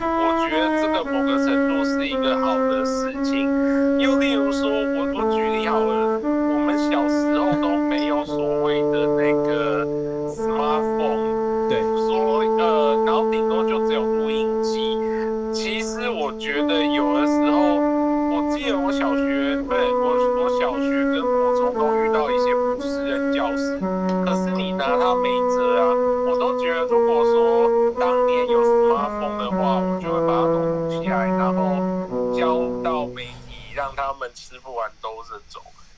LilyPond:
\new Staff \with { instrumentName = "bassoon" } { \time 4/4 \tempo 4 = 58 e'8 dis'8 cis'4 c'4 cis'4~ | cis'4 a4 d'2 | d2 a2~ | a1 |
d'2 cis'4 b4 | cis'8 b8 a8 b8 cis'4 fis4 | b2 ais4 b8 ais8 | gis8 fis8 e4 fis4 b,4 | }